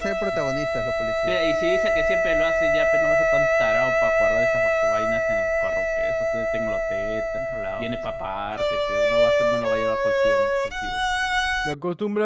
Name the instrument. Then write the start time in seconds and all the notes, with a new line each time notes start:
violin
0.00 E5
8.57 D5
9.64 C#5
10.70 F#5